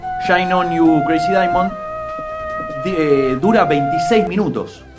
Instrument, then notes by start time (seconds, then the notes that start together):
flute
0.00 F#5
0.85 F5
1.68 D#5
3.41 F5